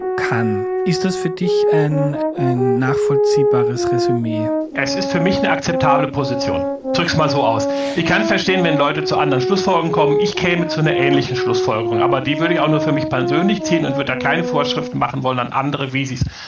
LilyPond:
\new Staff \with { instrumentName = "horn" } { \time 4/4 \tempo 4 = 128 fis'2. gis'4 | cis'8 dis'8 f'8 g'8 gis'2 | f'4 dis'4 cis'2 | c'4 cis'4. c'8 cis'4~ |
cis'4 e'4 cis'4 fis'4~ | fis'4 gis'4 fis'8 dis'8 f'4 | fis'4 f'4 dis'2 | f'4 dis'8 cis'8 b2 | }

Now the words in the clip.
kann. Ist das für dich ein, ein nachvollziehbares Resümee? Es ist für mich eine akzeptable Position drück's mal so aus. Ich kann verstehen, wenn Leute zu anderen Schlussfolgerungen kommen. Ich käme zu einer ähnlichen Schlussfolgerung, aber die würde ich auch nur für mich persönlich ziehen und würde da keine Vorschriften machen wollen an andere, wie sie es